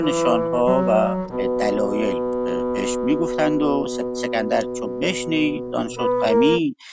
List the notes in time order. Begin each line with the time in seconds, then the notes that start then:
0.00 E3
0.65 F#3
1.28 B2
5.96 B3
6.27 A#3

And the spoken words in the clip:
نشانها و دلایل. بهش می‌گفتند و سکندر چو بشنید آن شد غمی